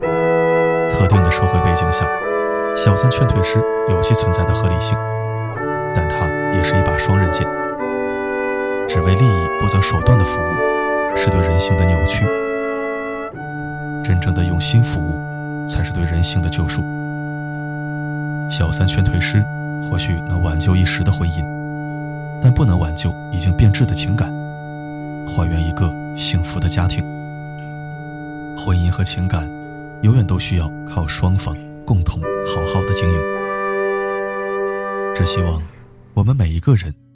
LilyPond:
<<
  \new Staff \with { instrumentName = "trumpet" } { \time 4/4 \tempo 4 = 54 e''4 d''2 cis''4~ | cis''4 a'2 b'4 | cis''4 d''4 e''2 | fis''1~ |
fis''1~ | fis''1~ | fis''1~ | fis''4 d''2. | }
  \new Staff \with { instrumentName = "horn" } { \time 4/4 gis'4 a'4 b'4 a'4~ | a'4 fis'2 g'4~ | g'4 fis'4 b'4 a'4~ | a'1~ |
a'1~ | a'1~ | a'1~ | a'4 b'2. | }
  \new Staff \with { instrumentName = "trombone" } { \time 4/4 b4 fis'4 e'2~ | e'4 d'2. | e'4 d'2 cis'4 | d'1~ |
d'1~ | d'1~ | d'1~ | d'2 g'2 | }
  \new Staff \with { instrumentName = "tuba" } { \time 4/4 e4 fis4 gis4 a4 | a,4 d4 d'8 cis'8 b4 | ais4 b8 a8 g4 a4 | d1~ |
d1~ | d1~ | d1~ | d4 g2. | }
>>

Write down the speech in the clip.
特定的社会背景下，小三劝退师有些存在的合理性，但它也是一把双刃剑。只为利益不择手段的服务，是对人性的扭曲。真正的用心服务，才是对人性的救赎。小三劝退师。或许能挽救一时的婚姻，但不能挽救已经变质的情感，还原一个幸福的家庭。婚姻和情感，永远都需要靠双方共同好好的经营。只希望我们每一个人，